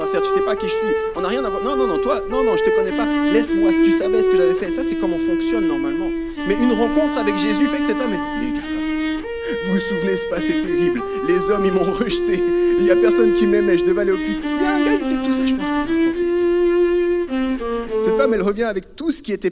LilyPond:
\new Staff \with { instrumentName = "viola" } { \time 4/4 \tempo 4 = 104 g'4 a'4 g'2 | a'4 d'4 e'4 fis'4 | e'2. d'4~ | d'2. dis'4 |
ais'2 dis'8 f'8 g'4~ | g'4 f'2.~ | f'8 dis'8 d'4 c'4 d'8 e'8 | f'2 c'8 ais8 a4 | }